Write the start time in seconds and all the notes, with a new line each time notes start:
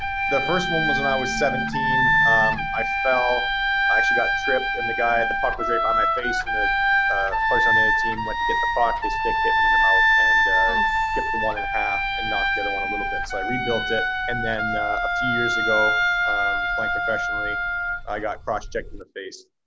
0.00 G5
1.72 A5
2.56 G5
5.58 E5
6.21 F#5
6.46 G5
7.31 A5
8.16 A#5
9.02 A5
11.56 G5
13.29 F#5
14.57 F5